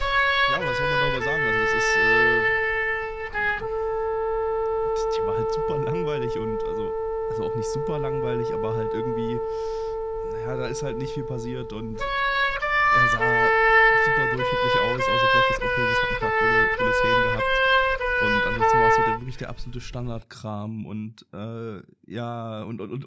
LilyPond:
\new Staff \with { instrumentName = "oboe" } { \time 4/4 \tempo 4 = 100 cis''4 b'4 a'2~ | a'4. gis'8 a'2~ | a'1~ | a'1~ |
a'1 | cis''4 d''4 a'2 | b'4 c''4 b'4 a'4 | b'4 c''4 b'4 a'4 | }